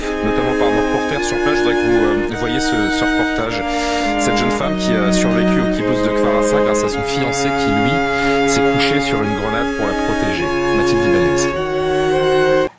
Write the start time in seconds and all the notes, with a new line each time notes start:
0.00 C4 D#4 G#4 G#5
1.15 D4 F4 A#4
2.28 D#4 F#5
3.46 A#3 D4 F5
4.04 G#3
4.60 F#3 D#4 D#5
5.77 G#3 G#4 C5
6.90 C#3 C#4 F5
9.22 C#4 G#5
9.80 D#4
10.36 C#3 F4 C#5
11.53 D#3 F#4 F#5
12.11 C5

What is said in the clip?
notamment par nos reporters sur place. Je voudrais que vous euh, voyez ce, ce, reportage. Cette jeune femme qui a survécu au kibbutz de Kfar grâce à son fiancé qui, lui, s'est couché sur une grenade pour la protéger. Mathilde Ibanez.